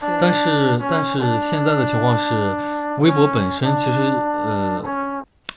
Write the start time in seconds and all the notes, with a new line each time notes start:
0.01 D4
0.79 C#4
1.21 D4
3.03 C#4
3.62 D4
4.85 C#4